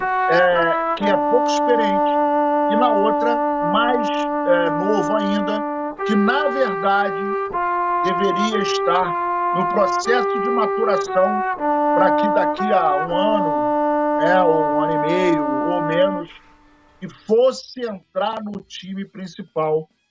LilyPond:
\new Staff \with { instrumentName = "trombone" } { \time 4/4 \tempo 4 = 118 fis'4 e'4 d'2~ | d'1~ | d'2.~ d'8. g'16~ | g'2~ g'8. f'4~ f'16~ |
f'8. g'4 f'2 g'16~ | g'4.~ g'16 fis'4 d'4~ d'16~ | d'8. fis'4 d'2~ d'16~ | d'1 | }